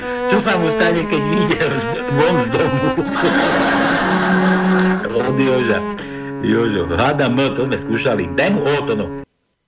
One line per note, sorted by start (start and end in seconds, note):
0.00 0.43 B3
0.43 0.93 A3
1.00 1.50 G#3
1.52 1.97 A#3
1.97 2.47 B3
2.47 2.97 C4
2.98 3.98 C#4
4.00 4.97 F#3
4.97 5.97 G#3
5.98 9.23 C#3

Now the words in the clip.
čo sa mu stane, keď vyjde von z domu. Od Joža. Jožo, hada M, to sme skúšali. Daj mu O to no.